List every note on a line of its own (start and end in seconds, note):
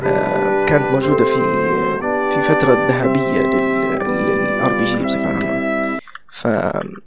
0.00 1.00 G3
0.00 0.99 D4
0.00 1.50 G4
0.00 1.02 B4
0.99 2.01 A3
0.99 1.99 C4
0.99 2.01 C5
1.50 2.00 F#4
2.00 3.01 B3
2.00 3.00 D4
2.00 4.50 G4
2.00 3.01 D5
3.00 3.98 C4
3.00 4.01 C4
3.00 3.99 E5
3.98 5.98 G3
3.98 4.99 D5
4.04 5.01 B3
4.51 4.99 F4
4.99 5.99 C4
4.99 5.99 E4
4.99 5.99 E5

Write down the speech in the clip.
كانت موجودة في في فترة ذهبية لل RPG بصفة عامة. ف